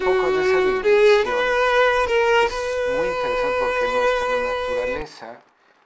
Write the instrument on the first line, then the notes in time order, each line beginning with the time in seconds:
violin
0.00 F#4
0.83 G#4
1.24 B4
2.06 A#4
2.49 B4